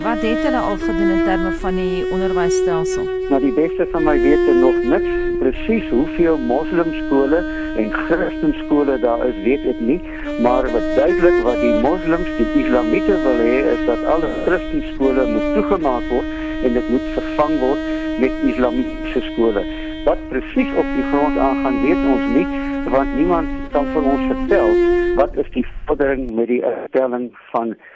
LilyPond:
\new Staff \with { instrumentName = "viola" } { \time 4/4 \tempo 4 = 76 dis'4 e'4 fis'2~ | fis'4 f'2 dis'4~ | dis'1~ | dis'4 d'8 dis'8 f'8 d'8 dis'4~ |
dis'2. d'4 | dis'1~ | dis'2 cis'2~ | cis'2 c'4 f'4 | }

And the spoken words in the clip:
Wat het hulle al gedoen in terme van die onderwysstelsel? Na die beste van my wete nog niks. Presies hoeveel moslimskole en christenskole daar is weet ek nie. Maar wat duidelik wat die moslems die islamiete wil hê is dat alle christenskole moet toegemaak word en dit moet vervang word met islamitiese skole. Wat presies op die grond aangaan weet ons nie want niemand kan vir ons vertel wat is die vordering met die erstelling van